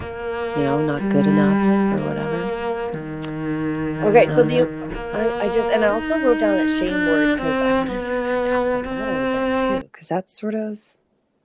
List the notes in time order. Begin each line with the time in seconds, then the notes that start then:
0.00 A#3
1.00 G3
1.98 A#3
2.93 D#3
4.94 A#3
5.89 D#4
6.89 D4
7.38 C4
7.86 B3
8.84 C4